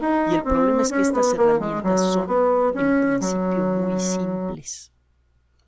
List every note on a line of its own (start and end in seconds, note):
0.00 0.44 D#4
0.44 0.89 C4
0.89 1.12 C#4
1.12 1.35 B3
1.36 1.59 A#3
1.59 1.82 G#3
1.83 2.27 F#3
2.27 2.72 B3
2.74 3.20 C#4
3.20 4.55 F#3